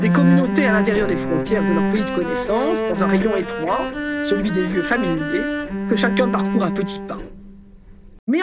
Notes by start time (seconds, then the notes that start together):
0.00 F3
0.44 G3
1.00 C3
1.46 G3
1.97 C4
2.22 B3
2.46 A3
2.95 G3
3.23 A3
3.42 A#3
3.70 C4
3.93 D4
4.47 D#4
4.73 D4
4.93 C4
5.17 D4
5.69 G3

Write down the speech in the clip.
des communautés à l'intérieur des frontières de leur pays de connaissance, dans un rayon étroit, celui des lieux familiers, que chacun parcourt à petits pas. Mais